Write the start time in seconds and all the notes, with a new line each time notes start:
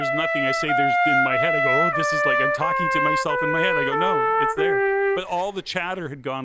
0.00 E5
0.67 F5
1.30 E5
1.92 D5
2.61 C5
3.28 B4
3.90 A4
4.57 G4